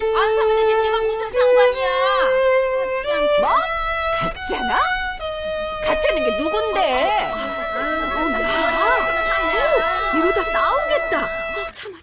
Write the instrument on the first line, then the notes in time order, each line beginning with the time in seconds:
violin
0.00 A4
1.33 B4
1.74 C5
3.04 D5
3.47 E5
4.35 F#5
5.19 D#5
6.92 E5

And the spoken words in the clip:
안 사면 되지 네가 무슨 상관이야? 가짱게. 뭐? 같잖아? 같다는 게 누군데? 어, 야, 어, 이러다 싸우겠다. 어, 참아,